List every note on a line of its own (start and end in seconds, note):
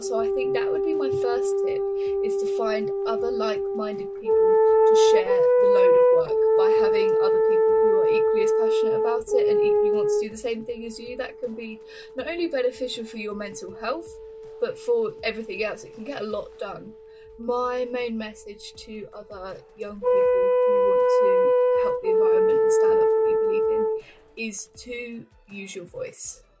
0.00 4.24 G4
4.24 5.24 A4
5.26 6.26 B4
6.26 9.26 A4
9.27 10.27 G#4
10.27 20.01 A4
20.01 22.01 B4
22.03 24.03 A4